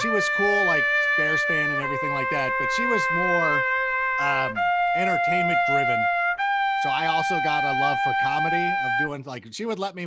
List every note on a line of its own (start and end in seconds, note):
0.00 1.82 D5
1.82 4.55 C5
4.55 6.37 F5
6.38 9.10 G5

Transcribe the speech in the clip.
she was cool, like Bears fan and everything like that. But she was more um, entertainment driven. So I also got a love for comedy of doing like she would let me